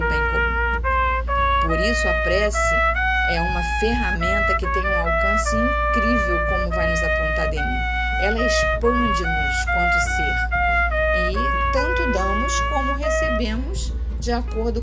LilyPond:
\new Staff \with { instrumentName = "trumpet" } { \time 4/4 \tempo 4 = 143 ais'2 c''4 cis''4 | dis''2 e''4 fis''4 | gis''2 e''4 cis''8 d''8 | e''4 d''2. |
dis''2 fis''2 | dis''4 cis''4 fis''4 f''4 | fis''4 f''4 dis''4 cis''4 | b'4 cis''2 dis''4 | }